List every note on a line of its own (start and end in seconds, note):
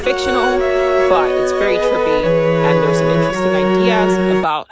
0.00 1.11 A#3
0.00 1.66 F#4
0.00 1.66 C#5
0.00 0.58 F#5
0.59 1.12 E5
1.11 2.22 B3
1.11 2.22 D#5
1.66 1.93 G#4
1.66 3.33 B4
1.93 2.20 A4
2.22 3.32 E3
2.22 3.31 G#4
2.22 4.44 C#5
3.31 4.44 F#3
3.31 4.42 F#4
3.31 4.44 A#4